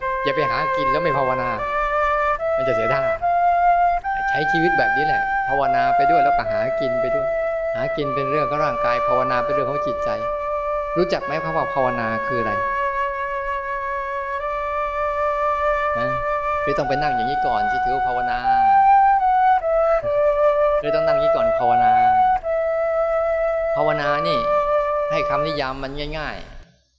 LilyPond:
\new Staff \with { instrumentName = "flute" } { \time 4/4 \tempo 4 = 75 c''2 d''4 e''4 | f''4 g''2 f''4 | e''2 d''2~ | d''2 cis''2~ |
cis''2 d''2~ | d''4 fis''2 g''4 | fis''8 e''8 d''4 e''4 fis''4 | e''2 d''2 | }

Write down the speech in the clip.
อย่าไปหากินแล้วไม่ภาวนามันจะเสียท่าใช้ชีวิตแบบนี้แหละ ภาวนาไปด้วยแล้วก็หากินไปด้วยหากินเป็นเรื่องของร่างกาย ภาวนาเป็นเรื่องของจิตใจรู้จักไหมคำว่าภาวนาคืออะไรนะหรือต้องไปนั่งอย่างนี้ก่อนที่ถือว่าภาวนาหรือต้องนั่งนี้ก่อนภาวนาภาวนานี่ให้คำนิยามมันง่าย